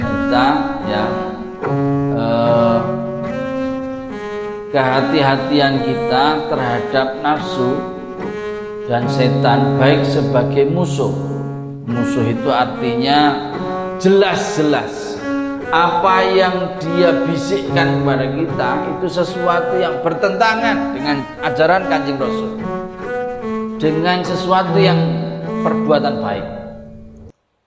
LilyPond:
\new Staff \with { instrumentName = "double bass" } { \time 4/4 \tempo 4 = 73 cis'4 fis4 cis4 fis4 | c'4 gis4 cis'8 c'8 ais4 | gis4 fis4 gis4 cis4~ | cis2~ cis8 cis'8 c'8 ais8 |
gis8 fis4 gis4 cis'8 b8 ais8 | fis8 cis'4 cis4 fis4 b8~ | b4 cis'8 dis'8 b8 cis'8 a8 fis8 | b8 a8 gis8 fis8 e4 a4 | }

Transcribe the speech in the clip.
kita ya. Eh, kehati-hatian kita terhadap nafsu dan setan baik sebagai musuh. Musuh itu artinya jelas-jelas apa yang dia bisikkan kepada kita itu sesuatu yang bertentangan dengan ajaran Kanjeng Rasul. Dengan sesuatu yang perbuatan baik.